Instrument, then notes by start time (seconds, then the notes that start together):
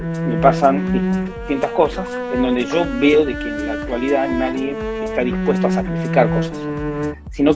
cello
0.00 E3
0.63 F#3
1.27 A#3
1.94 B3
2.59 C#4
3.23 D4
3.90 E4
4.55 A3
5.20 F#3
5.86 E3
6.50 D3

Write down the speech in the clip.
me pasan distintas cosas en donde yo veo de que en la actualidad nadie está dispuesto a sacrificar cosas, sino